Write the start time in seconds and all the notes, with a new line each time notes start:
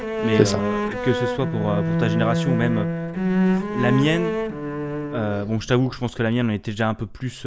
0.00 A3
0.46 G#3
0.92 B3
1.41 E3
3.15 F#3
3.60 G#3
4.06 A3
4.50 D3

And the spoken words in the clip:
Mais que ce soit pour, pour ta génération ou même la mienne, bon, je t'avoue que je pense que la mienne, on était déjà un peu plus,